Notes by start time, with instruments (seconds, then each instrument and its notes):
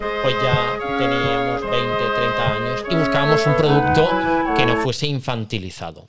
0.00 bassoon G#3, clarinet G#4, oboe C5, flute D#5
0.78 bassoon C#4, oboe C#5, flute F5
1.22 bassoon C#3
1.60 bassoon G#3, oboe C5, flute D#5
2.83 bassoon C#4, oboe C#5, flute E5
3.22 bassoon A3, clarinet A4
3.45 bassoon B3
3.62 bassoon A3, clarinet D#4, oboe B4, flute F#5
3.82 bassoon G#3
4.04 bassoon F#3, clarinet E4, flute G#5
4.22 bassoon E3
4.44 bassoon A3, oboe C#5, flute F#5
4.68 flute G#5
4.75 flute A5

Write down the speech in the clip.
pues ya teníamos 20, 30 años y buscábamos un producto que no fuese infantilizado.